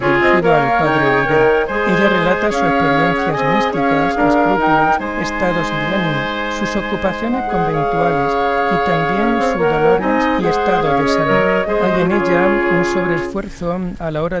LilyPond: <<
  \new Staff \with { instrumentName = "flute" } { \time 4/4 \tempo 4 = 144 cis''8 dis''8 f''4 g''2 | gis''2 f''4. fis''8 | gis''4 f''2 g''4 | gis''1~ |
gis''4. fis''4 f''4.~ | f''2. fis''4 | gis''4 fis''4 f''8 dis''4.~ | dis''4 cis''2. | }
  \new Staff \with { instrumentName = "oboe" } { \time 4/4 gis'4 cis''2. | c''2 cis''2 | dis''4 cis''4 ais'2 | c''1~ |
c''2~ c''8 cis''4.~ | cis''1 | dis''4 c''4 cis''2 | c''4 gis'2. | }
  \new Staff \with { instrumentName = "clarinet" } { \time 4/4 f'4 ais'4. gis'8 ais'4 | gis'1~ | gis'2. dis'4~ | dis'1~ |
dis'2 gis'2~ | gis'2. ais'4 | dis'4 gis'2 ais'4 | gis'8 fis'8 f'2. | }
  \new Staff \with { instrumentName = "bassoon" } { \time 4/4 cis'8 c'8 ais4 dis'4 dis4 | gis2 cis'2 | c'4 cis'4 d'4 dis'4 | gis1~ |
gis2. cis4~ | cis2 cis'8 c'8 ais4 | c'4 gis4 cis'4 fis4 | gis4 cis2. | }
>>